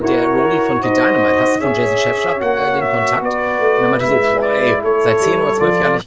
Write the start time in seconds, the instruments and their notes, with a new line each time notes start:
0.00 tuba E4, trombone F#4, horn A#4, trumpet C#5
0.80 tuba D#4, horn C5, trumpet D#5
1.59 tuba C#4, trombone G#4, horn C#5, trumpet E5
2.39 tuba A#3, trombone F#4, trumpet F#5
2.81 trumpet E5
3.20 tuba B3, horn B4, trumpet D5
3.59 tuba A3
3.96 trombone E4, trumpet E5
4.05 tuba G#3
4.41 trumpet D5
4.82 tuba A3, horn A4, trumpet C#5
5.20 tuba G3
5.59 tuba F3, trombone F4, trumpet D5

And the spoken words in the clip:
der Roadie von Kid Dynamite. Hast du von Jason Shefchak äh, den Kontakt? Und er meinte so, boah, ey, seit 10 oder 12 Jahren nicht